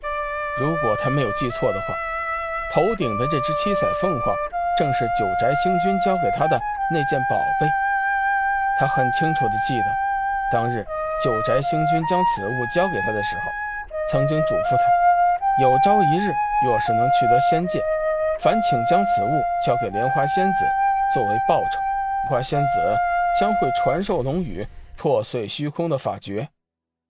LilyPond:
\new Staff \with { instrumentName = "flute" } { \time 4/4 \tempo 4 = 80 d''2 e''2 | d''2 f''2~ | f''8 g''16 gis''16 g''2.~ | g''2~ g''8 dis''4 f''8 |
ais''8 gis''2 dis''4 f''8~ | f''8 g''4 gis''4 f''4 dis''8~ | dis''8 f''2 g''4.~ | g''2 f''2 | }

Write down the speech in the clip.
如果他没有记错的话，头顶的这只七彩凤凰正是九宅星君交给他的那件宝贝。他很清楚地记得，当日。九宅星君将此物交给他的时候，曾经嘱咐他：有朝一日若是能取得仙界，烦请将此物交给莲花仙子作为报酬。莲花仙子将会传授龙宇破碎虚空的法诀。